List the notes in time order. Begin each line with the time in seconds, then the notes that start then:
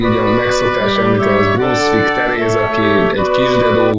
0.00 B3 F#4 B4 D5
0.78 G3 G4
1.18 C#5 E5
1.56 D3 A4 D5 F#5
2.36 A3 C#5 E5
2.79 G4
3.15 B3 F#4 B4 D5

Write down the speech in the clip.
így a megszoktás említeni, az Brunswick Teréz, aki egy kisdedó